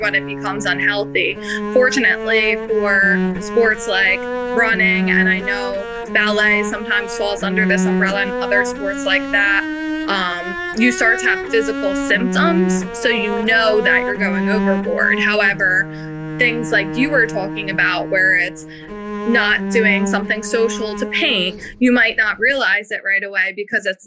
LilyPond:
\new Staff \with { instrumentName = "cello" } { \time 4/4 \tempo 4 = 89 cis2 gis4 a4 | gis8 fis8 gis8 ais8 b4 fis4 | b8 ais8 gis4 ais4 fis4 | b4 cis'4 dis'4 f'4 |
fis'4 cis'4 fis4 ais4 | b4 g4 gis4 dis4~ | dis1 | gis4 g4 gis2 | }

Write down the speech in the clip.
when it becomes unhealthy. Fortunately, for sports like running, and I know ballet sometimes falls under this umbrella and other sports like that. Um, you start to have physical symptoms, so you know that you're going overboard. However, things like you were talking about, where it's not doing something social to paint, you might not realize it right away because it's